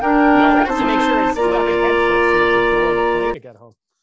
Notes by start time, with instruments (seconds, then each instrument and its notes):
0.00 clarinet D4, bassoon D4, oboe A#4, flute G5
0.66 bassoon C4, clarinet D#4, oboe C5, flute A5
1.35 bassoon A#3, clarinet F4, oboe D5, flute A#5